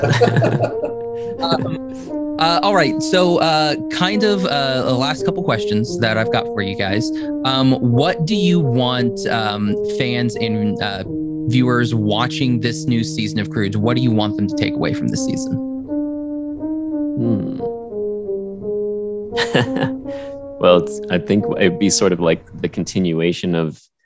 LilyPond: \new Staff \with { instrumentName = "tuba" } { \time 4/4 \tempo 4 = 87 ais,4 ais4 c'4 d'4 | dis'2 b4 c'8 g8 | gis8 f8 ais4 dis'8 d'8 c'8 ais8 | gis8 ais8 g4 gis4 ais4 |
dis1 | dis'4 d'4 c'4 d'4 | dis'8 d'8 c'8 ais8 gis8 g8 gis4 | ais8 c'8 cis'4 gis4 ais4 | }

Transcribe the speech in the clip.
um, uh, all right so uh kind of uh the last couple questions that i've got for you guys um what do you want um fans and uh viewers watching this new season of croods what do you want them to take away from this season Hmm. well, I think it'd be sort of like the continuation of,